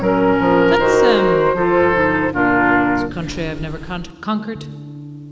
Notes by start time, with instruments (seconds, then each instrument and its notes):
0.00 bassoon F#3, clarinet C#4, oboe A#4, flute A#4
0.39 bassoon F3
0.78 bassoon D#3, clarinet F#4, flute C5
1.53 bassoon F3, clarinet F4, oboe A4
1.92 clarinet D#4
2.33 bassoon A#2, clarinet D4, oboe F4, flute A#4